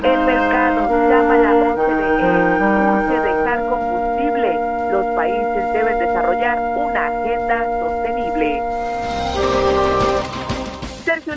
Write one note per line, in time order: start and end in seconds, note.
0.00 0.87 G#3
0.00 0.87 D#4
0.00 0.87 C5
0.00 1.75 F5
0.87 1.74 A#3
0.87 1.74 D4
0.87 10.22 A#4
1.75 2.19 D#3
1.75 3.49 D#4
1.75 3.49 G5
2.20 2.59 F3
2.59 3.02 G3
3.05 3.46 D#3
3.46 10.20 A#3
3.46 9.33 D4
3.46 9.37 F5
9.33 10.20 G4
9.33 10.22 D5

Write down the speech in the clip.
en mercados, llama la OCDE urge dejar combustible. Los países deben desarrollar una agenda sostenible. Sergio